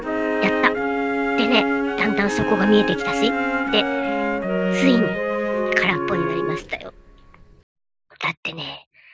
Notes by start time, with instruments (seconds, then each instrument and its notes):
0.00 cello C4, clarinet D#4, horn G#4, trumpet D#5
0.74 clarinet C#4, cello C#4, trumpet F5
1.86 trumpet F#5
2.22 cello C4, clarinet D#4, trumpet G#5
2.93 cello C#4
2.99 clarinet C#4, trumpet F5
3.30 cello C4
3.67 cello A#3, horn C#5, trumpet F#5
4.04 cello G#3, trumpet F5
4.41 cello F#3, clarinet A#4, trumpet D#5
5.13 cello G#3, clarinet G#4, horn C5
5.52 clarinet F#4
5.85 cello C#3, clarinet F4, horn G#4, trumpet C#5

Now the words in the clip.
やった。でね、だんだんそこが見えてきたし、で、ついに空っぽになりましたよ。だってね、